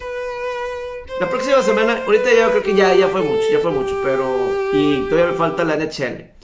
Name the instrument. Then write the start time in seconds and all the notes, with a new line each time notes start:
violin
0.00 B4
1.08 C5
2.11 B4
2.64 G4
3.18 A4
3.68 G4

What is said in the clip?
La próxima semana, ahorita ya creo que ya, ya fue mucho, ya fue mucho, pero... Y todavía me falta la NHL.